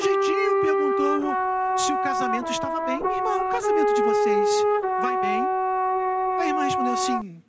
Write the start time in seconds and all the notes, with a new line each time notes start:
0.00 G4
1.21 F#4
2.41 E4
3.03 F#4
3.62 G#4
4.82 F#4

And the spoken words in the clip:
jeitinho, perguntou se o casamento estava bem. Minha irmã, o casamento de vocês vai bem? A irmã respondeu assim: